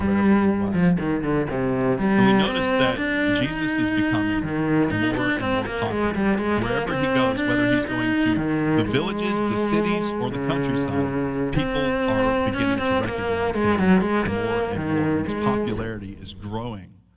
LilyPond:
\new Staff \with { instrumentName = "cello" } { \time 4/4 \tempo 4 = 122 g4. f8 dis8 d8 c4 | g4 c'4 d'4 dis'4~ | dis'4 dis4 dis'8 d'8 c'8 ais8 | gis8 g8 gis8 ais8 c'4 d'4 |
dis'4 dis4 gis2~ | gis4 cis2~ cis8 c'8~ | c'4. cis'8 c'8 ais4 gis8 | fis8 gis8 ais4 dis4 gis4 | }